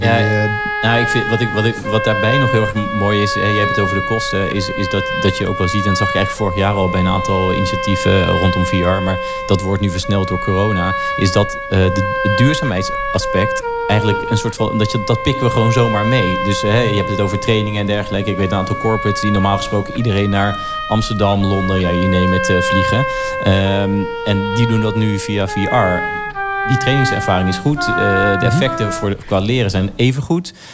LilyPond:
\new Staff \with { instrumentName = "oboe" } { \time 4/4 \tempo 4 = 66 gis'2 c''4 cis''4~ | cis''4 c''4 cis''4 c''4~ | c''2. cis''4~ | cis''4 c''4 cis''8 c''8 ais'4 |
c''1 | cis''2 dis''4. cis''8 | c''2 ais'2 | gis'4 g'4. f'4 e'8 | }